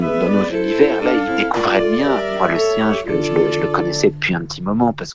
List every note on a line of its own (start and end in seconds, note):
0.00 0.51 G#3
0.00 0.50 B3
0.00 0.51 B4
0.00 0.25 E5
0.25 0.50 D5
0.50 1.00 A3
0.50 1.01 E4
0.50 1.54 A4
0.50 1.01 C5
1.00 1.25 D4
1.00 1.26 D4
1.00 1.53 F5
1.26 1.51 C4
1.26 1.51 E4
1.51 1.76 A#3
1.51 2.01 F4
1.51 2.03 D5
1.51 2.54 D5
1.78 2.03 A3
2.01 2.54 G3
2.01 2.51 A#4
2.01 3.05 E5
2.52 3.05 A3
2.52 2.78 A4
2.52 3.05 C#5
2.80 3.03 G4
3.03 4.10 D3
3.03 4.05 F4
3.03 4.09 A4
3.03 4.08 D5